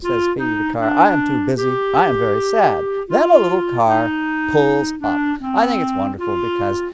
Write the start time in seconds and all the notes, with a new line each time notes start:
0.02 F4
0.37 D#4
0.77 D4
1.54 G4
3.07 F4
3.86 D#4
4.99 D4
5.39 C4
6.17 F4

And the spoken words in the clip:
says Speedy the car. I am too busy. I am very sad. Then a little car pulls up. I think it's wonderful because,